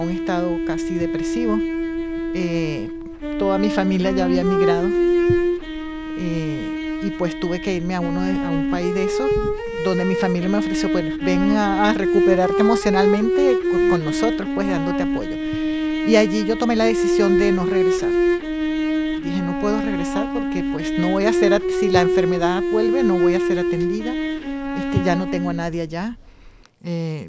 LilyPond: \new Staff \with { instrumentName = "viola" } { \time 4/4 \tempo 4 = 75 e'1 | d'4 c'8 g'8 f'4 dis'4~ | dis'2 cis'4 gis'4 | ais'4 dis'4 cis'8 dis'8 f'8 g'8 |
gis'8 fis'8 f'8 dis'8 cis'4 dis'4~ | dis'4 f'4 fis'8 f'8 dis'4 | cis'2 dis'8 f'8 fis'4 | f'2 dis'8 cis'4. | }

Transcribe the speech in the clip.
un estado casi depresivo. Eh, toda mi familia ya había emigrado eh, y pues tuve que irme a, uno a un país de esos donde mi familia me ofreció, pues ven a, recuperarte emocionalmente con, nosotros, pues dándote apoyo. Y allí yo tomé la decisión de no regresar. Dije, no puedo regresar porque pues no voy a ser, si la enfermedad vuelve, no voy a ser atendida, este, ya no tengo a nadie allá. Eh,